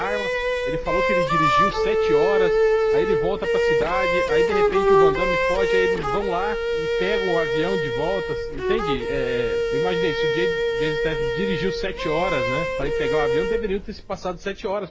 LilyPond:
\new Staff \with { instrumentName = "viola" } { \time 4/4 \tempo 4 = 140 b'2 c''4 d''4 | a'1 | ais'4 c''4 ais'8 gis'8 g'4 | c''4 ais'4 gis'8 ais'4.~ |
ais'1 | fis'8 gis'8 ais'2.~ | ais'1 | c''2 ais'2 | }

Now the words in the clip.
arma, ele falou que ele dirigiu sete horas, aí ele volta pra cidade, aí de repente o Van Damme foge, aí eles vão lá e pegam o avião de volta, assim, entende? É, eu imaginei, se o Jason Statham dirigiu sete horas, né, para ir pegar o avião, deveriam ter se passado sete horas